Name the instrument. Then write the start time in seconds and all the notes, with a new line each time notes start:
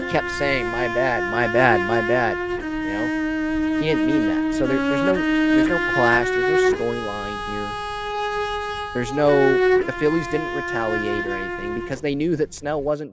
cello
0.00 F4
2.60 D#4
4.64 C#4
5.14 D#4
5.69 F4
6.20 F#4
6.73 G#4
9.28 F#4
9.82 F4